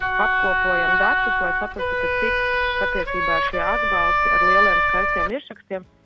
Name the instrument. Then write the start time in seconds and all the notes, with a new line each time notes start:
oboe
0.00 F#4
1.78 B4
3.06 C#5
3.53 D5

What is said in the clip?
apkopojam datus, lai saprastu, tad, cik patiesībā šie atbalsti ar lieliem skaistiem virsrakstiem